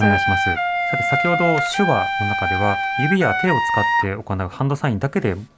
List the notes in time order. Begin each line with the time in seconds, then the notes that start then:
0.00 G5
0.56 F5
1.73 G5
3.19 F#5
3.46 A#5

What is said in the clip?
お願いします。さて先ほど手話の中では指や手を使って行うハンドサインだけで